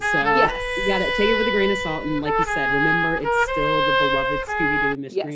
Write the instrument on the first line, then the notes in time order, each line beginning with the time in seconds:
oboe
0.00 G#4
0.24 A4
0.48 B4
2.24 A4
2.45 G#4
3.23 A#4
3.46 C5
4.47 G#4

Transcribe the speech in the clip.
So yes you got to take it with a grain of salt. And like you said, remember it's still the beloved Scooby Doo Mystery Yes.